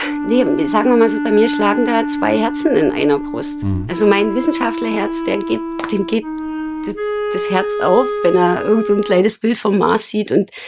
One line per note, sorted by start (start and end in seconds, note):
0.00 3.85 D4
3.88 6.18 E4
6.18 6.94 D#4
6.94 9.23 G#4